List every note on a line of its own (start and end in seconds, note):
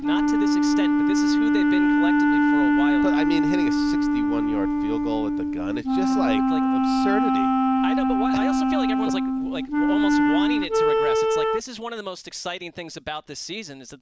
0.00 5.81 D4
5.82 9.69 C4
9.69 10.65 D4
10.68 11.60 A4